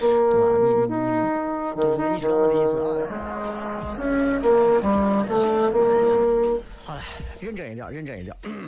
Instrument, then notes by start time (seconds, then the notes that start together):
bassoon
0.00 A#3
0.88 D#4
1.75 D#3
1.97 D#4
2.20 D#3
3.09 G#3
3.97 C#4
4.42 A#3
4.81 G3
5.28 A3
5.72 A#3